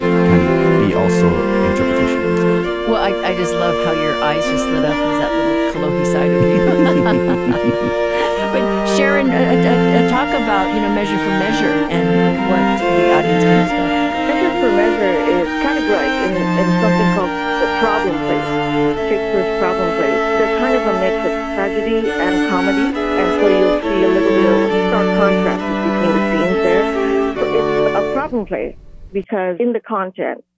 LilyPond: <<
  \new Staff \with { instrumentName = "violin" } { \time 4/4 \tempo 4 = 68 f'4 c''2 d''4~ | d''2~ d''8 c''4.~ | c''8 d''4 dis''4 f''4.~ | f''8 g''4 f''2~ f''8~ |
f''4. g''4 a''4 g''8~ | g''8 f''4 e''2~ e''8~ | e''4 fis''4 e''8 d''8 cis''4 | d''4 e''2 d''4 | }
  \new Staff \with { instrumentName = "violin" } { \time 4/4 c'4 f'2.~ | f'4. ais'4 a'4.~ | a'8 ais'2 a'4 ais'8~ | ais'4. a'8 ais'8 c''8 a'8 ais'8~ |
ais'2~ ais'8 c''4 ais'8~ | ais'8 a'2.~ a'8~ | a'2 gis'4 a'4~ | a'4 b'4 a'8 g'8 fis'4 | }
  \new Staff \with { instrumentName = "viola" } { \time 4/4 a8 g8 a8 ais8 c'8 a8 ais4~ | ais4 c'8 d'8 e'8 f'4.~ | f'4. g'4 c'4 d'8~ | d'8 dis'8 d'8 c'4 f'8 dis'8 d'8 |
dis'8 f'8 d'8 dis'2 d'8~ | d'4. cis'2~ cis'8~ | cis'4 d'8 cis'8 d'4 e'4 | d'2 cis'4 a4 | }
  \new Staff \with { instrumentName = "cello" } { \time 4/4 f8 e8 f8 g8 a8 f8 ais4~ | ais2~ ais8 f4.~ | f8 ais4 g4 f4 ais8~ | ais8 dis4 f8 g8 a8 f8 ais8 |
c'8 d'8 ais8 dis'8 c'8 f4 ais8~ | ais8 d4 a2~ a8~ | a4 d'8 cis'8 b4 a8 g8 | fis4 g4 a4 d4 | }
>>